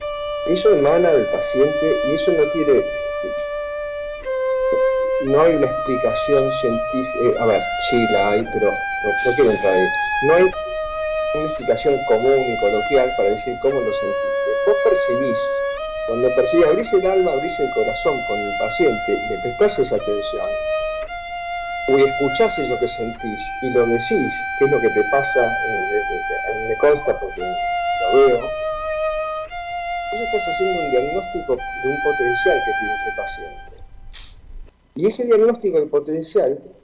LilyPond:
\new Staff \with { instrumentName = "violin" } { \time 4/4 \tempo 4 = 57 d''1 | c''4 dis''2 f''4 | g''4 gis''4 dis''4 f''4~ | f''4 cis''2 dis''4 |
f''2. dis''4 | f''2 g''2~ | g''2 f''4 dis''4 | f''2 g''2 | }